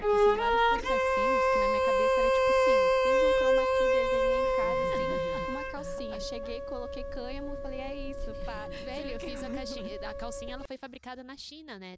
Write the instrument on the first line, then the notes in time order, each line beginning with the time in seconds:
violin
0.00 G#4
0.38 A#4
0.84 C5
5.73 C#5